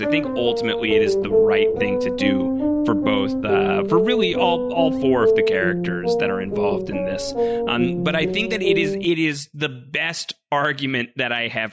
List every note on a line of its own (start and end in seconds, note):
0.02 0.23 D4
0.23 0.44 C4
0.44 0.87 A#3
0.88 1.04 A3
1.04 1.25 G3
1.30 1.73 A3
1.75 2.18 B3
2.18 2.59 C4
2.59 3.02 D4
3.02 3.45 C4
3.47 3.88 G3
3.88 4.32 A3
4.33 4.75 B3
4.75 5.18 C4
5.19 5.60 A3
5.60 6.03 F3
6.03 6.46 A#3
6.51 6.68 G#3
6.68 6.90 F#3
6.91 7.34 C#4
7.34 7.76 A#3
7.76 8.20 F3
8.22 8.62 F#3
8.62 9.05 G3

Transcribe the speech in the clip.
I think ultimately it is the right thing to do for both uh, for really all all four of the characters that are involved in this. Um, but I think that it is it is the best argument that I have